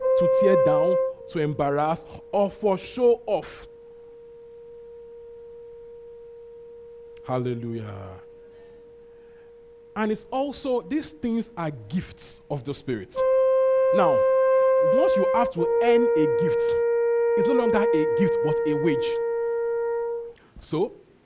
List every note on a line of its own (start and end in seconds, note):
0.00 1.16 C5
1.16 13.15 A#4
13.15 15.55 C5
15.57 20.36 A#4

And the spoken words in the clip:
to tear down, to embarrass, or for show off. Hallelujah. And it's also, these things are gifts of the Spirit. Now, once you have to earn a gift, it's no longer a gift but a wage. So,